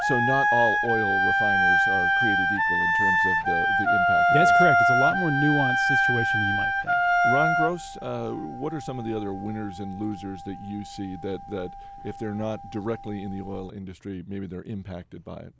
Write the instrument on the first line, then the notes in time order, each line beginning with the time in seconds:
clarinet
0.00 G#5
0.86 G5
2.56 A5
3.43 G5
3.85 F5
5.12 G5
6.85 F5
7.69 G5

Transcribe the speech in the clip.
So, not all oil refiners are created equal in terms of the, the impact. That's this. correct. It's a lot more nuanced situation than you might think. Ron Gross, uh, what are some of the other winners and losers that you see that, that if they're not directly in the oil industry, maybe they're impacted by it?